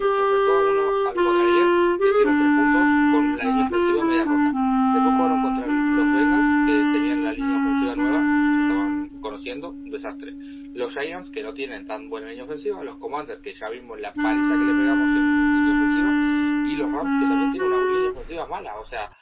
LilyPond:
\new Staff \with { instrumentName = "clarinet" } { \time 4/4 \tempo 4 = 106 g'2 f'4. g'16 gis'16 | d'2 c'8 f'8 e'8 d'8 | c'2 d'2~ | d'4 cis'4 d'2 |
cis'1~ | cis'1~ | cis'4 d'2.~ | d'2 cis'4 fis'4 | }